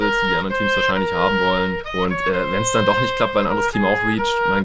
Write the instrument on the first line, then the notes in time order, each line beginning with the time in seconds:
oboe
0.00 A#4
0.49 C5
0.94 A#4
1.84 D#5
2.09 C#5
2.32 C5
3.48 A#4
3.72 G#4
4.17 A#4